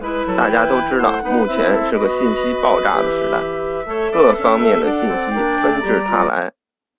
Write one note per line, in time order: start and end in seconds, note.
0.00 0.24 G#3
0.00 1.21 E4
0.00 0.47 B4
0.00 0.27 B4
0.26 0.49 F#3
0.26 0.48 A4
0.47 0.97 E3
0.47 0.97 B4
0.47 0.96 G5
0.97 1.22 A3
0.97 1.22 C5
0.97 1.45 F#5
1.21 1.46 B3
1.21 1.45 D#4
1.21 1.70 B4
1.46 1.94 C4
1.46 1.95 E4
1.46 1.91 E5
1.70 1.92 A4
1.91 2.91 B3
1.91 2.91 F#4
1.91 3.86 B4
1.91 2.88 D#5
2.91 3.86 E3
2.91 3.85 G4
2.91 4.83 E5
3.85 4.10 A3
3.85 5.30 A4
3.85 4.11 C#5
4.11 4.37 B3
4.11 4.35 D5
4.37 4.58 C#4
4.37 4.85 E5
4.58 4.83 A3
4.83 5.07 D4
4.83 6.29 D5
4.83 5.29 F#5
5.08 5.32 C4
5.29 5.58 A#3
5.29 5.81 D4
5.29 5.78 G5
5.61 5.83 A3
5.79 6.29 G3
5.79 6.05 G4
5.79 6.28 A#5
6.08 6.29 F4